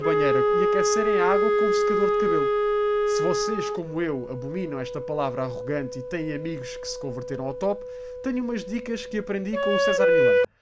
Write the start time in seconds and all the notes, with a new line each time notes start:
0.00 G#4
3.79 B4
9.52 C#5
9.98 B4